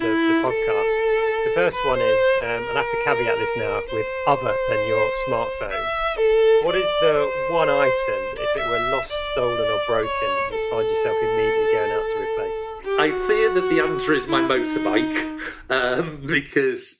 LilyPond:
\new Staff \with { instrumentName = "violin" } { \time 4/4 \tempo 4 = 124 e'4 a'2~ a'8 b'8 | c''4 ais'2. | c''2.~ c''8. e''16~ | e''8. a'4 d''4 c''4~ c''16~ |
c''4~ c''16 d''8 e''4 d''4~ d''16~ | d''8. cis''4 a'2~ a'16~ | a'2~ a'8 g'8 fis'4~ | fis'4. e'8 dis'2 | }